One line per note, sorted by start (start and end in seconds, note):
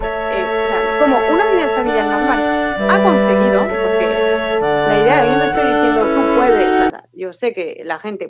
0.00 1.83 A3
0.00 2.76 A4
0.00 1.85 C#5
0.00 1.85 E5
1.84 2.76 D4
1.84 3.69 D5
1.84 2.77 F#5
2.77 3.69 G3
2.77 3.68 B4
2.77 4.61 E5
3.68 4.60 A3
3.68 5.53 A4
3.68 4.61 C#5
4.60 5.53 D3
4.60 5.07 D5
4.60 6.00 F#5
5.07 5.53 C#5
5.53 5.97 D4
5.53 6.00 D4
5.53 6.90 A4
5.97 6.46 C#4
5.97 6.43 E4
5.97 6.43 B4
6.43 6.90 D#4
6.43 6.90 F#4
6.43 6.90 F#5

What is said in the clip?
eh, o sea, no, cómo una unidad familiar normal ha conseguido, porque la idea, yo no estoy diciendo tú puedes, o sea, yo sé que la gente